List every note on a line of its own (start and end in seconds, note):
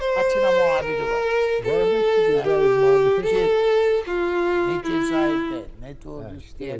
0.00 0.81 C5
0.81 1.62 A#4
1.64 2.44 A4
2.44 3.22 G4
3.22 4.04 A4
4.06 4.83 F4
4.83 5.64 E4